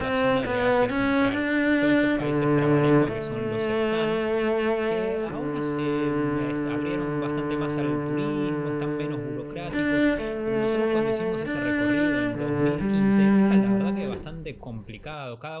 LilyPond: \new Staff \with { instrumentName = "cello" } { \time 4/4 \tempo 4 = 136 c'4 b4 cis'4 d'4~ | d'4 d2 a4~ | a1 | d1~ |
d1~ | d2 d'4 a4~ | a2 d'2 | d4 g2. | }